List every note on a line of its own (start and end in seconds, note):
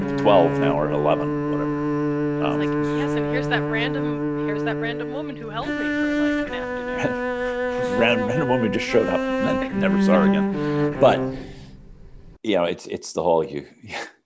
0.00 0.76 C#3
0.76 5.63 D3
5.65 6.46 D4
6.48 8.87 B3
8.87 9.69 C4
9.71 10.53 G3
10.53 10.93 D3
10.95 11.36 C3